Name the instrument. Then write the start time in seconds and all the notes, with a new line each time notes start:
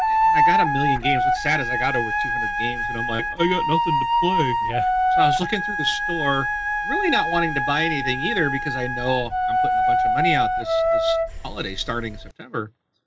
flute
0.00 A5
0.63 G#5
1.02 F#5
1.34 G#5
3.37 A#5
4.71 F#5
5.40 G#5
9.28 F#5
10.61 E5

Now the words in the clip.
and I got a million games. What's sad is I got over 200 games and I'm like I got nothing to play. Yeah. So I was looking through the store, really not wanting to buy anything either because I know I'm putting a bunch of money out this this holiday starting in September.